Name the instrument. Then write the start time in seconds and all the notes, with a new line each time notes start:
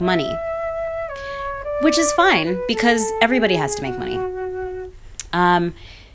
flute
0.00 E5
1.09 C#5
1.64 D5
2.17 C#5
2.44 B4
2.72 A4
3.28 G#4
3.83 F#4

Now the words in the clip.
money. Which is fine because everybody has to make money. Um,